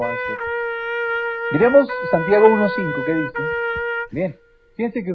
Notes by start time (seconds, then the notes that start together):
0.00 B4
0.39 A#4
1.88 B4
3.34 A#4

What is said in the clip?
va a hacer. Miremos Santiago 1.5, ¿qué dice? Bien, fíjense que